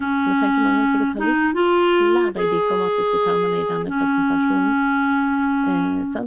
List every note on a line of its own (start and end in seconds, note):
0.00 1.15 C#4
1.17 1.53 D#4
1.53 2.31 F4
2.36 3.86 G#4
3.86 6.20 C#4